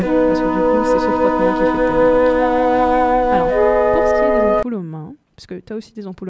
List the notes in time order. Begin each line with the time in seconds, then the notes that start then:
0.00 B3 D#4 B4
2.35 F#5
3.49 G#4 D#5